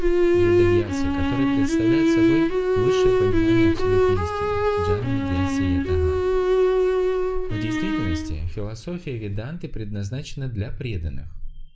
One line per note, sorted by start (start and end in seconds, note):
0.00 0.83 F4
0.88 1.68 C#4
1.68 2.49 E4
2.49 3.32 F#4
3.32 3.74 E4
3.78 4.16 F#4
4.16 4.99 G#4
5.03 5.84 C#4
5.84 7.50 F#4
7.50 8.33 D#4